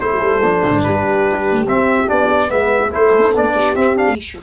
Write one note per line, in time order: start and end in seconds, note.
0.00 0.21 A3
0.00 0.41 E4
0.00 0.83 A4
0.00 0.83 C5
0.21 0.41 G3
0.41 0.62 F3
0.41 1.66 D4
0.63 0.84 D3
0.83 1.67 G3
0.83 2.50 G4
0.83 1.66 B4
1.67 2.09 C4
1.67 2.06 C4
1.67 2.09 E5
2.06 2.51 B3
2.06 2.48 D4
2.06 2.50 D5
2.48 2.92 G#3
2.48 2.89 B3
2.48 2.92 B4
2.48 2.92 E5
2.90 3.34 A3
2.90 3.32 E4
2.90 3.54 A4
2.90 3.36 C5
3.34 3.75 B3
3.34 3.75 D4
3.34 3.75 D5
3.54 4.15 G4
3.75 3.96 C4
3.75 4.15 C4
3.75 3.96 E5
3.96 4.15 D4
3.96 4.15 F5